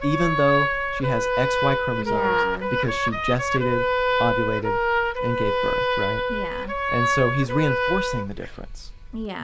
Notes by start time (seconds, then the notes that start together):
0.00 C#5
1.02 B4
2.05 A#4
2.60 B4
2.87 C#5
3.11 D#5
3.37 C#5
3.59 B4
4.63 A#4
5.14 B4
6.68 C#5
7.48 B4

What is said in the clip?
even though she has XY chromosomes, Yeah. because she gestated, ovulated, and gave birth, right? Yeah. And so he's reinforcing the difference. Yeah.